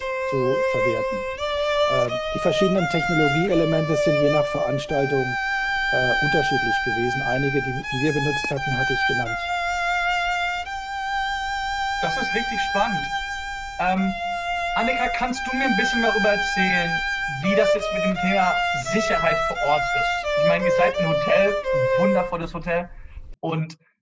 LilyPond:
\new Staff \with { instrumentName = "violin" } { \time 4/4 \tempo 4 = 86 c''2 d''4 dis''4 | f''4 d''2 g''4~ | g''2.~ g''16 gis''8.~ | gis''16 g''4 f''2 g''8.~ |
g''1 | f''2 g''2~ | g''4 d''8 dis''8 f''4 e''4 | f''4 d''8 c''8 d''4 c''4 | }